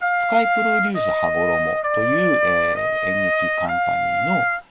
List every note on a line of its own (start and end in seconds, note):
0.00 0.92 F5
0.94 1.83 D#5
1.83 2.75 D5
2.75 3.67 D#5
3.68 4.60 F5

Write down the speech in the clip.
「深いプロデュース羽衣」という、え演劇カンパニーの、